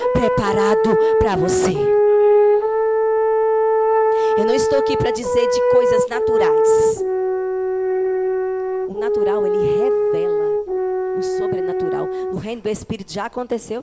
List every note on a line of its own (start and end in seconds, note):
0.00 0.43 B4
0.44 1.31 A4
1.32 1.74 F#4
1.74 2.60 G#4
2.60 5.21 A4
5.22 6.09 B4
6.11 6.96 A4
6.96 8.91 F#4
8.94 10.66 G#4
10.66 12.40 F#4